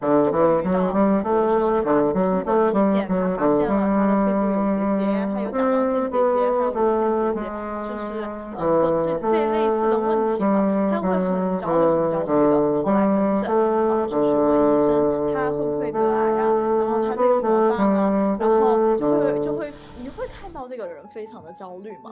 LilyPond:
\new Staff \with { instrumentName = "bassoon" } { \time 4/4 \tempo 4 = 98 d8 e8 fis8 g8 a4 d8 fis8 | a8 g8 fis8 d8 g2~ | g4 c'4 b4 a4 | gis2 e4 a4~ |
a4 g4 fis4 e4 | d4 g4 a4 d4~ | d2 a2 | b8 a8 g4 a4 d4 | }